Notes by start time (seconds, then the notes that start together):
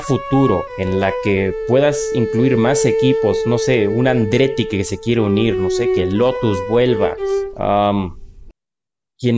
0.00 C#5
0.67 B4
1.35 A4
5.14 G4
5.47 F#4
6.14 B4
6.84 A4
7.17 G4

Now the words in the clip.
futuro, en la que puedas incluir más equipos, no sé, un Andretti que se quiere unir, no sé, que Lotus vuelva, ¿Quién